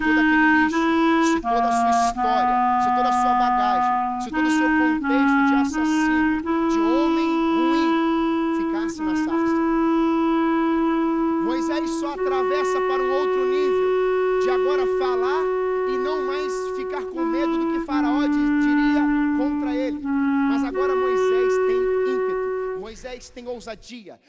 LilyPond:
\new Staff \with { instrumentName = "clarinet" } { \time 4/4 \tempo 4 = 84 dis'4 e'4 ais4 b4~ | b2 dis'4 cis'4 | dis'4 e'2.~ | e'8 dis'8 e'2.~ |
e'4 fis'2.~ | fis'1 | e'4 d'2. | cis'4 fis'2. | }